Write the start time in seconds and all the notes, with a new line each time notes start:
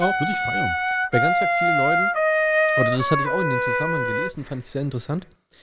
0.00 F#5
1.12 F5
2.14 D#5
2.98 C#5
3.25 B4